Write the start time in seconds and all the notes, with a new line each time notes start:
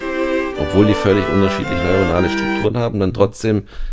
0.00 C4 E4 G4 C5
0.54 B3 D4 D5
0.82 A4
1.07 A3 G4 B4 E5
1.34 G3
1.61 A3 C4 C5 F5
1.88 D4
2.13 G3 E4 A#4 G5